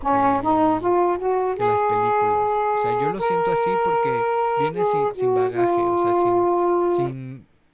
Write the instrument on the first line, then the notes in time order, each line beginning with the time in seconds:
saxophone
0.02 C#4
0.42 D#4
0.79 F4
1.18 F#4
1.56 G#4
3.19 A#4
4.72 G#4
5.14 F#4
5.50 F4